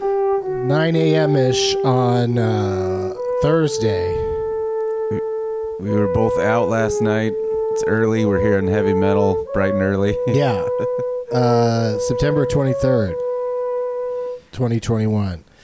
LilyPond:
\new Staff \with { instrumentName = "horn" } { \time 4/4 \tempo 4 = 133 g'4 fis'4 g'2~ | g'4 fis'2 b'4 | a'1~ | a'4 b'2 gis'4 |
a'2 b'4 a'4~ | a'4 cis''4 b'2~ | b'4 ais'4 b'2 | cis''4 b'2. | }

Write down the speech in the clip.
9 a.m. ish on uh, Thursday. We were both out last night. It's early. We're here in heavy metal, bright and early. Yeah. Uh, September 23rd, 2021.